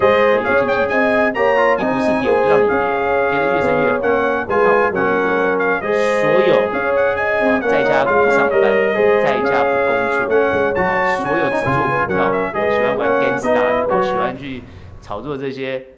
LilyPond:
<<
  \new Staff \with { instrumentName = "trumpet" } { \time 4/4 \tempo 4 = 134 dis''4 f''8 g''8 gis''4 ais''4 | gis''2 f''2~ | f''4 fis''4 gis''4 fis''4~ | fis''8 f''8 dis''2 f''8 fis''8 |
gis''4 fis''4 f''4 dis''4~ | dis''4 f''2 fis''4 | a''4 gis''2 fis''8 e''8 | dis''4 fis''4 dis''4 cis''4 | }
  \new Staff \with { instrumentName = "horn" } { \time 4/4 c''4 cis''4 dis''4 cis''4 | dis''8. cis''16 c''4 cis''2~ | cis''2 b'4 ais'4~ | ais'4 c''2 cis''4 |
dis''4 cis''2. | c''4 cis''2.~ | cis''2~ cis''8 b'8 ais'4 | b'4 cis''4 b'2 | }
  \new Staff \with { instrumentName = "trombone" } { \time 4/4 gis'2. g'8 f'8 | dis'4 gis'2.~ | gis'4 cis'4 f'4 cis'4~ | cis'4 gis'2.~ |
gis'4 cis'8 dis'8 f'8 cis'8 ais'4 | gis'2. cis'4 | fis'4.~ fis'16 dis'16 f'4 cis'4 | gis'4 cis'4 dis'8 e'8 fis'4 | }
  \new Staff \with { instrumentName = "tuba" } { \time 4/4 gis4 cis'4 c'4 ais4 | c'4 ais8 gis8 cis'2 | b4 ais4 gis4 fis4~ | fis4 gis2 cis'4~ |
cis'8 c'8 ais4 gis4 g4 | gis4 cis'2 a8 gis8 | fis4 cis'4 cis4 fis4 | gis4 ais4 b4 fis4 | }
>>